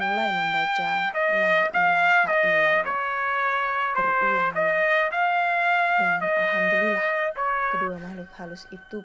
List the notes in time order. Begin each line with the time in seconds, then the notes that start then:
0.00 G5
1.13 D#5
1.73 F5
2.27 D#5
2.84 C#5
3.95 C5
4.54 D#5
5.11 F5
6.20 D#5
7.35 C#5